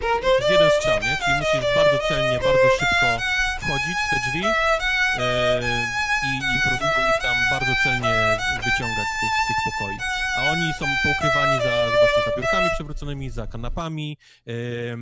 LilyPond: \new Staff \with { instrumentName = "violin" } { \time 4/4 \tempo 4 = 150 ais'8 c''8 d''4 dis''8 g''8 f''8 dis''8 | d''4 dis''4 c''4 f''4 | fis''4 gis''2 e''4 | fis''4 dis''4 gis''2 |
fis''4 e''4 fis''4 g''4 | e''4 fis''8 g''8 a''2~ | a''4 fis''2 g''4 | e''4 d''2 e''4 | }